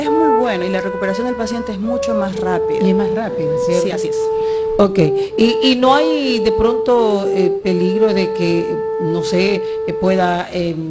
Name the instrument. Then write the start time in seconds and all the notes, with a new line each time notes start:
horn
0.04 A4
0.44 B4
1.84 C#5
2.32 A4
3.25 B4
3.91 A4
4.86 G4
5.29 A4
5.76 B4
6.21 A4
6.95 G4
7.62 A4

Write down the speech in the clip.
Es muy bueno y la recuperación del paciente es mucho más rápida. Y es más rápido, ¿cierto? Sí, así es. Ok, y, y no hay de pronto eh, peligro de que, no sé, eh, pueda eh,